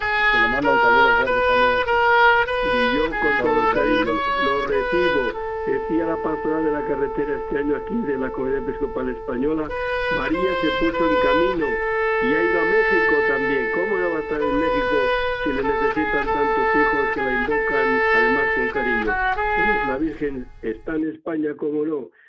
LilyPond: \new Staff \with { instrumentName = "oboe" } { \time 4/4 \tempo 4 = 96 gis'4 ais'4 b'4 ais'4 | b'4 gis'8 a'8 b'8 cis''4 b'8~ | b'8 a'2.~ a'8~ | a'2.~ a'8 b'8~ |
b'8 c''4 b'4 a'4.~ | a'2. b'4~ | b'4 a'8 gis'8 a'4. gis'8 | a'2 gis'8 fis'8 gis'4 | }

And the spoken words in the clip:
Y que le manda un saludo fuerte también a usted. Y yo con todo el cariño lo recibo. Decía la pastoral de la carretera este año aquí de la Comunidad Episcopal Española, María se puso en camino y ha ido a México también. ¿Cómo no va a estar en México si le necesitan tantos hijos que la invocan, además con cariño? Entonces la Virgen está en España, como no,